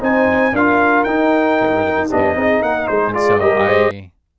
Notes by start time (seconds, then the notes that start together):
0.00 C4 D#4 C5 G#5
0.52 D4 F4 A#4 F5
1.03 D#4 G5
2.08 B3 D4 G4 D#5
2.35 C4 D#4 G#4
2.61 A#3 A#4 F#5
2.87 G#3 G#4 C5
3.13 F4 D5
3.39 G3 G4 A#4 D#5
3.65 G#3 C5